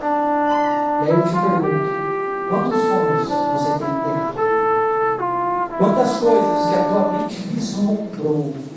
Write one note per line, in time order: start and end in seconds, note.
0.00 1.08 D4
1.08 1.33 E4
1.33 1.61 F4
1.62 2.70 G4
2.70 3.25 A4
3.28 3.80 D4
3.80 4.34 E4
4.37 5.18 A4
5.18 5.70 F4
5.70 6.23 E4
6.23 7.32 D4